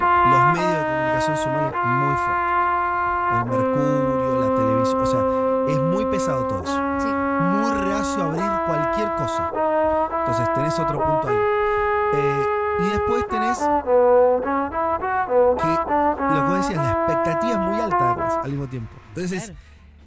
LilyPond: \new Staff \with { instrumentName = "trombone" } { \time 4/4 \tempo 4 = 104 f'4 dis'2 f'4~ | f'2 c'2~ | c'2.~ c'8 cis'8~ | cis'2~ cis'8 e'4.~ |
e'8 dis'4 e'4. dis'8 gis'8~ | gis'2. fis'8 d'8 | b4 cis'8 e'8 fis'8 b8 e'8 d'8 | cis'4 e'2 f'8 e'8 | }